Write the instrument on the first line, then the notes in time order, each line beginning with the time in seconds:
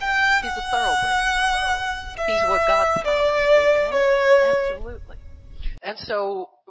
violin
0.00 G5
0.42 F#5
2.17 E5
3.04 D5
3.91 C#5